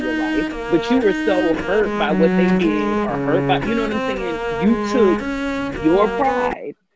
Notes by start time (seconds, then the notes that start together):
0.00 D#4
0.51 A#3
1.01 D#4
1.60 A#3
1.84 G#3
2.09 F#3
2.62 G#3
3.09 C#3
3.65 C#4
3.91 C4
4.16 A#3
4.67 G#3
5.19 C#4
5.75 A#3
6.25 B3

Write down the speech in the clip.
your life but you were so hurt by what they did or hurt by you know what i'm saying you took your Mm. pride